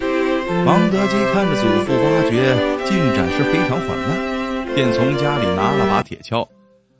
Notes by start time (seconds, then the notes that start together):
0.00 C4 E4 G4 C5
0.44 F3 F4 A4
0.66 B4 D5
0.90 C3 G4 E5
0.96 C5
1.38 G3 B4 D5
1.62 F4
1.85 A3 E4 A4 C5
2.30 B3 D4 G4 D5
2.78 C4 E5
3.24 B3 D4 G5
3.70 C4 E5
4.63 A3 F4 C5
5.11 A#3 D5
5.56 G3 G4 E5